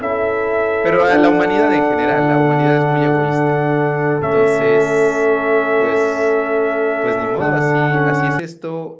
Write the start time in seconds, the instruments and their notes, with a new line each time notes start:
0.00 tuba C#4, trombone E4, horn A4, trumpet E5
1.06 trombone D4, tuba D4, trumpet F#5
2.10 tuba D3
4.21 tuba A3, trombone C#4, trumpet E5
7.39 tuba D3, trombone D4, trumpet F#5
7.90 trombone C#4